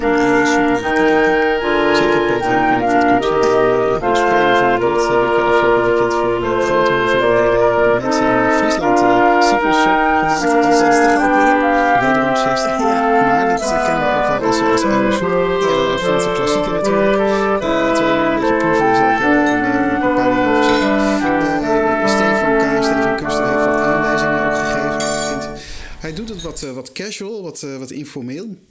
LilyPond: <<
  \new Staff \with { instrumentName = "flute" } { \time 4/4 \tempo 4 = 75 f''4 g''4 gis''4 g''8 f''8 | dis''4 f''4 d''2 | c''4 d''4 dis''4 f''4 | g''4 f''4 g''8 f''8 e''4 |
f''4 e''8 d''8 c''2 | d''2 e''4 c''8 g''8 | fis''2 e''8 fis''16 g''16 e''4~ | e''4 d''2. | }
  \new Staff \with { instrumentName = "oboe" } { \time 4/4 ais'1~ | ais'4 c''4 ais'2 | c''4. ais'8 a'4 ais'4~ | ais'4. gis'8 g'2 |
a'4 b'4 a'8 b'8 c''4~ | c''4 b'8 a'8 b'4 a'4~ | a'4 b'4. g'8 a'4~ | a'8 g'8 fis'2. | }
  \new Staff \with { instrumentName = "clarinet" } { \time 4/4 d'4 dis'4 f'4 dis'8 d'8 | g'4 f'2.~ | f'2 dis'4 f'4 | dis'4 d'2 c'4~ |
c'4 b4 e'4 g'4 | a'4 g'4 e'2 | d'1 | cis'4 a2. | }
  \new Staff \with { instrumentName = "bassoon" } { \time 4/4 ais4 dis4 d4 ais,4 | dis4 a4 ais2 | a4 ais4 c'4 d'4 | dis'4 ais4 b4 c'4 |
a4 gis4 a8 g8 f8 e8 | f8 d8 g4 gis4 a4 | d'8 cis'8 b8 a8 g8 e8 a8 g8 | a4 d2. | }
>>